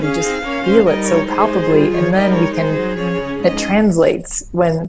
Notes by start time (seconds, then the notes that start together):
0.00 C#4 G#4 F5
0.21 C4 D#4
0.42 A#3 C#4 C#5
0.63 G#3 C5
0.84 G3 D#4 A#4 D#5
1.05 C#5
1.27 G#3 G#4 C5
1.68 G3 F4
1.91 F3 C#5
2.13 G3 D#4 A#4 D#5
2.33 C#5
2.51 G#3 G#4 C5
2.78 F#3
2.96 F3 C#4 C#5
3.18 C#3
3.37 G#2 D#5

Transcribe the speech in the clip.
we just feel it so palpably and then we can it translates when